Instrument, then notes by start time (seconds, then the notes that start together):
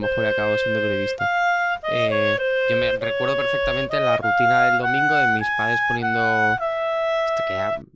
clarinet
0.01 C5
1.18 F5
1.82 D#5
2.10 C#5
2.38 C5
3.00 C#5
3.89 D#5
4.21 F5
4.81 F#5
5.40 G#5
6.01 F#5
6.58 E5